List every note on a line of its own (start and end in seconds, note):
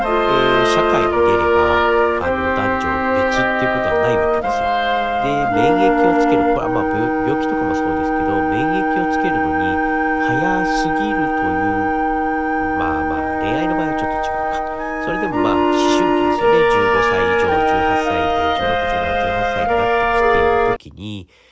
0.00 1.11 A3
0.00 1.09 C5
0.00 1.11 D#5
0.06 2.24 F4
1.11 2.22 A#3
1.11 2.20 A#4
1.11 2.20 D5
2.21 3.86 C4
2.21 5.48 D#4
2.21 4.40 G4
2.21 3.30 C5
3.32 4.41 D#5
3.89 4.42 A#3
4.41 5.51 G#3
4.41 5.50 C5
4.41 6.59 F5
5.48 6.59 A#3
5.48 6.57 D4
5.48 16.37 A#4
6.59 13.13 D#3
6.59 15.32 D#4
6.59 14.77 G5
13.13 15.30 D#4
14.77 15.31 G#5
15.30 16.39 D4
15.30 16.37 F4
15.30 16.94 A#5
16.37 17.48 A#3
16.37 18.56 A#4
16.37 17.46 D5
16.94 17.48 G#5
17.48 18.58 D#4
17.48 19.69 D#5
17.48 18.02 G5
18.04 20.76 F5
18.58 19.67 G#3
18.58 19.66 C5
19.66 20.76 A#3
19.66 20.20 A#4
19.66 20.76 D5
20.20 20.74 G#4